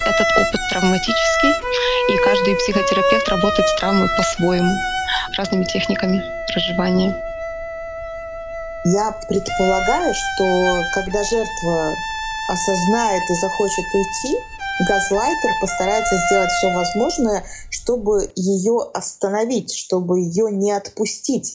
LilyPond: \new Staff \with { instrumentName = "violin" } { \time 4/4 \tempo 4 = 111 e''4 fis''4 e''4 b'4~ | b'4 cis''4 dis''4 e''4 | fis''2 e''2~ | e''1~ |
e''4. f''4 g''4.~ | g''8 a''2.~ a''8~ | a''2. g''4 | a''4 f''2. | }